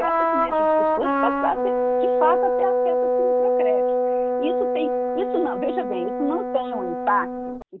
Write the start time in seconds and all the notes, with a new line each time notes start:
0.00 E4
0.49 D#4
1.02 C#4
1.51 B3